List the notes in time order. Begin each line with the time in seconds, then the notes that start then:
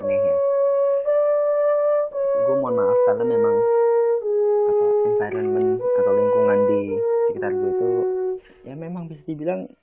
0.00 C#5
1.04 D5
2.11 C#5
2.66 B4
3.17 A#4
4.21 G#4
5.28 F#4
5.79 B4
6.87 A#4
7.35 F#4